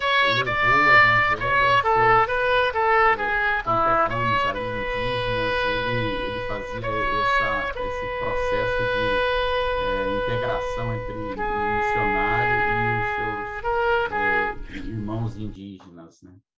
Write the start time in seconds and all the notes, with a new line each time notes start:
0.00 C#5
0.45 D5
1.39 C#5
1.83 A4
2.27 B4
2.73 A4
3.17 G#4
3.65 E4
4.09 C#5
4.54 B4
6.82 C#5
7.75 B4
11.36 G#4
13.63 A#4
14.10 G#4